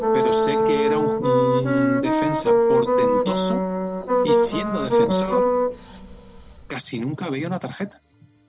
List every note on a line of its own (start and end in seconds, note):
0.00 1.20 A3
1.20 1.61 B3
1.63 2.03 C#4
2.03 2.43 D#4
2.44 2.84 A#3
2.84 3.24 B3
3.24 4.06 F#3
4.06 4.25 B3
4.25 4.46 A#3
4.51 4.89 G#3
4.89 5.07 A#3
5.07 5.28 F#3
5.29 5.69 B3